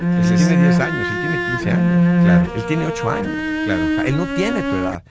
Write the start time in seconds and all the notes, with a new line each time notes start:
0.00 F3
0.80 F4
1.63 F3
2.45 A#3
3.24 D#4
4.09 C#4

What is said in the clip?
Ese él es- tiene 10 años, él tiene 15 años, claro, él tiene 8 años. claro. O sea, él no tiene tu edad.